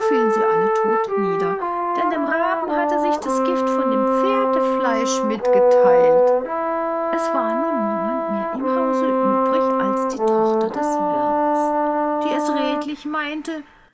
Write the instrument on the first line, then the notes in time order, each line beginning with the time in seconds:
trombone
0.00 A4
1.07 G4
1.60 F4
2.13 E4
2.67 D4
3.24 C4
5.39 B3
6.44 E4
8.60 C4
10.16 A3
10.74 D4